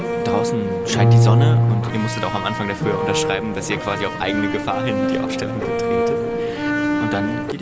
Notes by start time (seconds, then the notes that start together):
0.00 A#3
0.93 A#2
1.88 D#4
2.81 D#3
3.76 D#4
4.24 D4
4.67 C4
5.63 A#3
6.55 D4